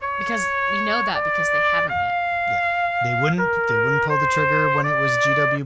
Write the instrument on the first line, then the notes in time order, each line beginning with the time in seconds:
trumpet
0.00 C#5
1.14 D5
1.89 F5
3.37 A#4
4.09 C5
4.83 D5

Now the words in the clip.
Because we know that because they haven't yet. Yeah, they wouldn't. They wouldn't pull the trigger when it was G.W.